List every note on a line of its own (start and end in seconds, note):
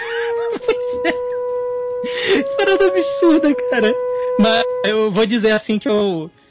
0.00 0.58 A#4
0.60 2.34 B4
2.34 3.49 C#5
3.49 4.95 B4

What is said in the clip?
Pois é. Parada absurda, cara. Mas eu vou dizer assim que eu.